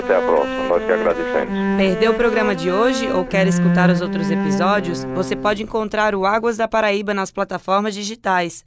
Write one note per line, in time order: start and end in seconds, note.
0.00 0.37 B3
0.37 0.74 C4
0.74 1.10 A3
1.11 1.47 B3
1.47 1.83 G3
1.87 2.21 A3
2.21 2.54 B3
2.54 3.27 C4
3.32 4.02 F3
4.02 4.75 G3
4.77 5.50 C3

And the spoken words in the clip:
Até a próxima. Nós que agradecemos. Perdeu o programa de hoje ou quer escutar os outros episódios? Você pode encontrar o Águas da Paraíba nas plataformas digitais.